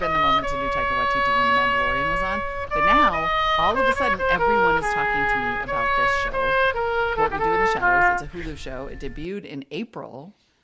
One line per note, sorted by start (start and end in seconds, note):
0.00 0.42 D#5
0.42 2.67 C#5
2.70 3.11 D5
3.11 3.74 D#5
3.74 3.94 C5
3.94 4.16 C#5
4.18 4.38 C5
4.38 4.81 A#4
4.81 5.67 G#4
5.67 6.31 C#5
6.32 6.74 C5
6.74 7.16 A#4
7.16 7.27 A4
7.31 7.38 G4
7.38 7.80 A4
7.80 8.23 F4